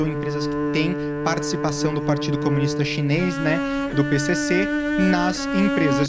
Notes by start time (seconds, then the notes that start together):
0.00 D3
3.19 C#4
3.92 D4
5.36 C#4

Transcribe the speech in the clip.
ou empresas que têm participação participação do Partido Comunista Chinês, né, do PCC, nas empresas.